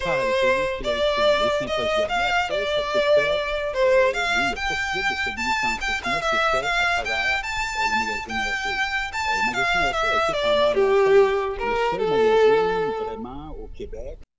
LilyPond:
\new Staff \with { instrumentName = "violin" } { \time 4/4 \tempo 4 = 145 c''2 d''2 | dis''4 f''4 d''2~ | d''4 c''4 f''4 g''4~ | g''4 a''4 g''8 f''8 e''4 |
f''4 g''4 a''2 | g''2 a''4 f''4 | e''4 d''4 g'2 | ais'4 a'2. | }